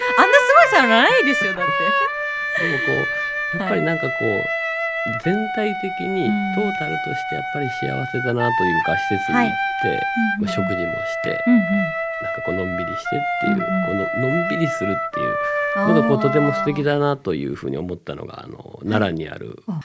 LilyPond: \new Staff \with { instrumentName = "trumpet" } { \time 4/4 \tempo 4 = 115 b'4 c''4 d''4 cis''4 | d''2. e''4~ | e''2 fis''2~ | fis''1 |
a''4 g''2. | e''1~ | e''4 f''4 e''2~ | e''4 d''2 e''4 | }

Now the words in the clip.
あんなすごいサウナないですよだって。でもこうやっぱりなんかこう、全体的うん。にトータルとしてやっぱり幸せだなというか施設に行って、まあ、食事もして、なんかこうのんびりしてっていう、うんうん。こののんびりするっていうのがこうとても素敵だなというふうに思ったのがあの奈良にあるあ。